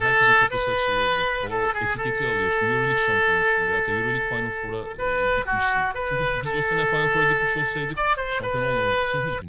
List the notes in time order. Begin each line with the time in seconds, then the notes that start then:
0.00 A4
0.50 B4
1.49 A4
1.74 G#4
1.97 A4
4.98 B4
5.45 F#4
5.94 B4
6.44 A4
7.96 D5
8.16 C5
8.42 B4